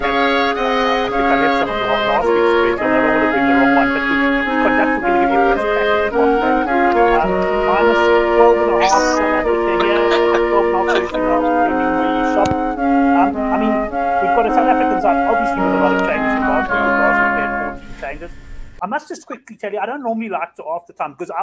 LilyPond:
<<
  \new Staff \with { instrumentName = "flute" } { \time 4/4 \tempo 4 = 108 f''4 fis''4 f''4 dis''4 | cis''4 dis''4 f''4 cis''4 | gis''4 f''4 dis''4 fis''4 | f''4 dis''4 d''2 |
dis''4 d''2. | dis''8 f''8 fis''2 f''4 | dis''4 f''4 fis''4 f''4 | dis''2 cis''2 | }
  \new Staff \with { instrumentName = "oboe" } { \time 4/4 cis''4 dis''4 cis''4 c''4 | ais'4 gis'2.~ | gis'4. ais'8 c''4 ais'4 | gis'8 cis''8 ais'2. |
fis'8 gis'8 ais'2. | gis'1~ | gis'1 | ais'4 gis'8 fis'8 f'2 | }
  \new Staff \with { instrumentName = "clarinet" } { \time 4/4 gis'1 | f'4 dis'4 cis'2 | dis'4 f'8 g'8 gis'4 cis'8 dis'8 | f'4 fis'4 f'2 |
dis'4 f'2. | dis'2. cis'4 | c'4 cis'4 dis'4 cis'4~ | cis'4 c'4 gis2 | }
  \new Staff \with { instrumentName = "bassoon" } { \time 4/4 cis'4 c'4 cis'4 gis4 | ais4 c'4 cis'2 | c'4 cis'4 gis4 ais8 c'8 | cis'8 ais8 fis8 gis8 ais2 |
b4 ais2. | b4 c'2 cis'4 | gis4 cis'4 c'4 cis'4 | fis4 gis4 cis2 | }
>>